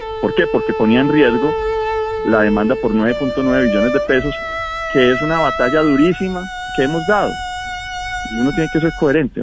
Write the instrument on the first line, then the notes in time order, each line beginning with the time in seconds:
violin
0.00 A4
3.07 D5
4.08 E5
6.11 F#5